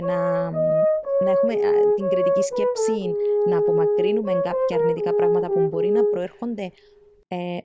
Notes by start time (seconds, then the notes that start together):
0.00 C#5
0.53 D#5
1.03 C#5
1.50 G#4
1.99 C#5
2.51 B4
2.75 A4
3.01 G#4
4.24 C#5
4.50 C5
4.71 A#4
4.97 G#4
5.47 G4
5.72 G#4